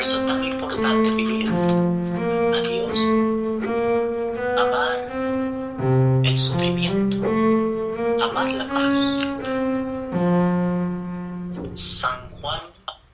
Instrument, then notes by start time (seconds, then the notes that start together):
double bass
0.00 C4
0.76 A3
1.50 F3
2.17 A#3
2.90 A3
3.65 A#3
4.36 B3
5.08 C4
5.79 C3
6.52 F3
6.87 G3
7.26 A3
7.96 A#3
8.33 C4
8.67 C#4
9.40 C4
10.12 F3